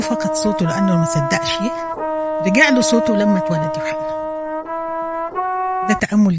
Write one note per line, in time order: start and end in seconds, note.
0.00 0.63 D#4
0.63 1.96 E4
1.98 4.65 D#4
4.65 5.32 E4
5.34 6.00 F#4